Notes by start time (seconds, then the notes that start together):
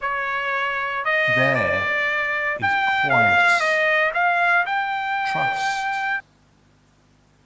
0.01 C#5
1.05 D#5
1.54 D5
2.61 G5
3.10 F5
3.59 D#5
4.14 F5
4.66 G5